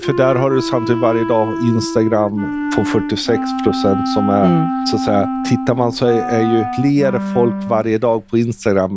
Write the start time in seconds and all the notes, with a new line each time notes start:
0.00 F4
0.46 E4
2.33 D4
3.23 C4
5.99 B3
6.94 G3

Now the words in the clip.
för där har du samtidigt varje dag Instagram på 46 procent som är, Mm. så att säga, tittar man så är, är ju fler folk varje dag på Instagram